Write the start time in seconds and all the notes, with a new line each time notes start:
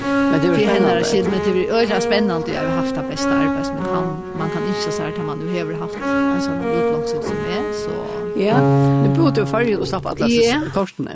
0.00 C#4
0.62 A#3
1.27 G#3
1.86 A#3
2.54 C4
3.15 C#4
3.78 F#3
4.39 G#3
5.99 C#4
6.60 A#3
7.27 G#3
8.51 C#3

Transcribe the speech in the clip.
Men det var spännande. Det är men det är øyelig spännande. Jag har haft det bästa arbeid som kan man kan inte säga att man nu har haft en sånn utlångsel som är så Ja. Det borde ju förr och slappa alla ja. korten.